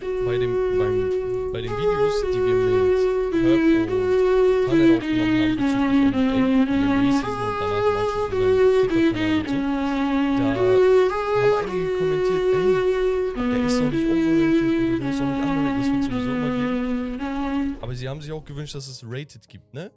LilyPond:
\new Staff \with { instrumentName = "viola" } { \time 4/4 \tempo 4 = 108 fis'2. gis'4 | fis'2 e'4 fis'4~ | fis'8 e'8 dis'4 cis'4 c'4 | cis'4 gis'2 fis'4 |
e'8 dis'8 cis'2 fis'4 | gis'4 fis'2. | b4 e'2 cis'4~ | cis'4 b2 cis'4 | }